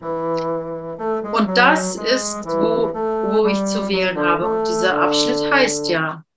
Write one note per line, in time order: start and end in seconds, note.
0.01 0.98 E3
0.98 1.22 A3
1.23 1.46 G#3
1.46 1.94 F#3
1.96 2.44 G#3
2.44 2.93 E3
2.93 3.41 A3
3.43 3.91 G3
3.92 4.13 F#3
4.13 4.38 D3
4.41 4.89 A3
4.89 5.96 D3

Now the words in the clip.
Und das ist, wo, wo ich zu wählen habe. Und dieser Abschnitt heißt ja,